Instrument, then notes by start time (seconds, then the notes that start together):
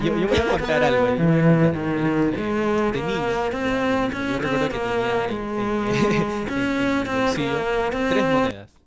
cello
0.00 G#3
0.29 A#3
0.59 B3
1.17 E3
1.74 D#3
2.37 G#3
2.94 A#3
3.52 C4
4.12 C#4
4.43 C4
4.70 A#3
5.29 G#3
6.48 C#4
7.06 C4
7.36 A#3
7.92 C4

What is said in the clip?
Yo, yo voy a contar algo, yo voy a contar algo, ¿vale? Eh, de niño, ya, de niño, yo recuerdo que tenía en, en, en- en mi bolsillo tres monedas,